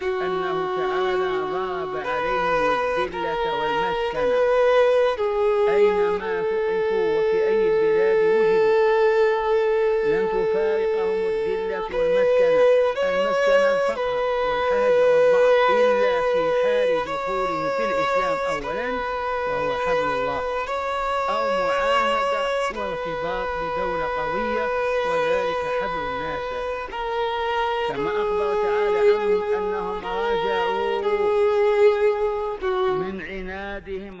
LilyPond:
\new Staff \with { instrumentName = "violin" } { \time 4/4 \tempo 4 = 58 fis'2 b'4 ais'4 | b'4 gis'4 a'2~ | a'2.~ a'8 b'8~ | b'8 cis''4 b'2~ b'8~ |
b'8 cis''4. b'2 | cis''2 b'2~ | b'2 ais'4 gis'4~ | gis'4 ais'4 gis'4. fis'8 | }